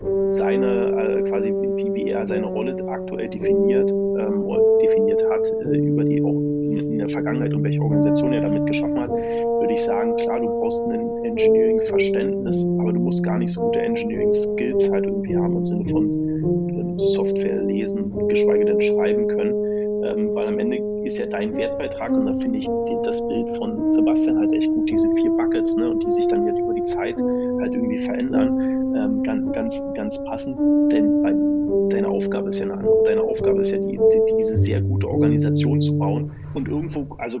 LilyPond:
\new Staff \with { instrumentName = "tuba" } { \time 4/4 \tempo 4 = 53 g2 fis4 g4 | a4 d2 d'4 | ais2 a8 g8 f4 | ais8 gis8 g8 f8 dis8 f8 g4 |
gis2. cis'8 c'8 | ais4 dis'4 e'4 f'4 | b4 c'4 cis'4 d'4 | g4 a8 g8 a8 g,8 d4 | }